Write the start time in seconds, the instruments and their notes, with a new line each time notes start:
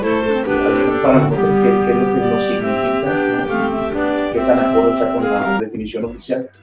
0.00 double bass A3, clarinet E4 C5, violin A4
0.27 clarinet D4
0.33 clarinet C4
0.45 double bass B3, clarinet D4 B4, violin G4
0.67 double bass C4
0.87 double bass D4, clarinet A4
1.10 double bass D3, clarinet C4, violin F#4
1.30 double bass G3, clarinet B3 G4, violin G4
2.19 clarinet D5
2.61 clarinet C4 E5, double bass C4
3.03 double bass B3, clarinet D4 G5
3.48 double bass A3, clarinet C4 F5
3.71 clarinet E5
3.90 double bass B3, clarinet D4 D5
4.33 clarinet C4 E5, double bass C4
5.17 double bass G#3, violin G#4, clarinet F5
5.43 double bass G3, violin A#4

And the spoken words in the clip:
este, al menos para nosotros, qué, qué, es lo que nos significa, ¿no? Y qué tan acorde está con la definición oficial.